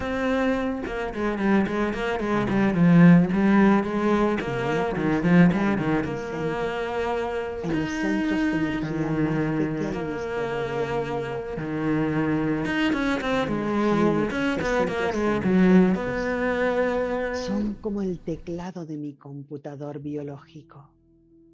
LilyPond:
\new Staff \with { instrumentName = "cello" } { \time 4/4 \tempo 4 = 109 c'4. ais8 gis8 g8 gis8 ais8 | gis8 g8 f4 g4 gis4 | ais4 dis8 f8 g8 dis8 ais4~ | ais2 dis'2 |
dis2 ais2~ | ais4 dis2 dis'8 cis'8 | c'8 gis4. cis'8 b8 ais8 gis8 | fis4 b2. | }